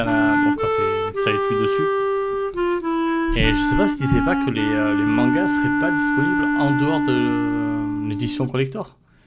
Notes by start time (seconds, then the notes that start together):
0.04 D4
0.56 A4
1.13 G4
2.53 F4
2.80 E4
3.40 D4
3.96 C#4
4.52 D4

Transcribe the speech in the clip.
en a, bon, qui a fait une série de plus dessus. Et je sais pas si tu sais pas que les, euh, les mangas seraient pas disponibles en dehors de l'édition collector.